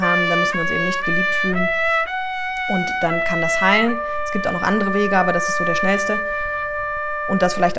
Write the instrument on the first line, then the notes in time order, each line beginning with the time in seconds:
trumpet
0.01 D5
0.52 C#5
1.01 D5
1.54 E5
2.06 F#5
3.09 E5
3.87 D5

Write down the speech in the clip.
haben, dann müssen wir uns eben nicht geliebt fühlen und dann kann das heilen. Es gibt auch noch andere Wege, aber das ist so der schnellste und das vielleicht